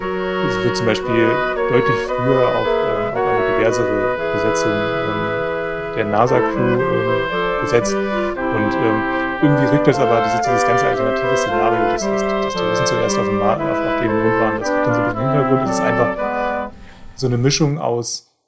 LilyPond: <<
  \new Staff \with { instrumentName = "flute" } { \time 4/4 \tempo 4 = 115 cis''2 dis''4 cis''4 | dis''4 e''4 fis''8 e''8 dis''4 | e''1 | c''2 d''2 |
c''2 d''4 f''4~ | f''4 e''4 f''4 e''4 | d''2 e''4 c''4 | d''4 e''4 d''2 | }
  \new Staff \with { instrumentName = "oboe" } { \time 4/4 ais'2 b'4 cis''4 | b'2 cis''4 b'4~ | b'1 | a'8 b'8 c''2 b'4 |
g'2. c''4 | d''4 c''4. b'8 c''4~ | c''2 b'4 a'4 | g'8 f'8 e'4 a'4 b'4 | }
  \new Staff \with { instrumentName = "clarinet" } { \time 4/4 fis'1~ | fis'4 gis'4 fis'2 | gis'1 | e'4 g'4 a'4 g'8 f'8 |
e'2 d'4 a'4 | g'2 f'4 g'4 | a'4 g'4 e'2 | d'4 c'2 b4 | }
  \new Staff \with { instrumentName = "bassoon" } { \time 4/4 fis2 b4 ais4 | b4 ais8 gis8 ais4 b4 | e1 | a8 g8 f8 e8 f8 d8 g4 |
c2 b4 a4 | b4 c'8 b8 a4 g4 | f4 g4 gis4 a4 | b4 c'4 fis4 gis4 | }
>>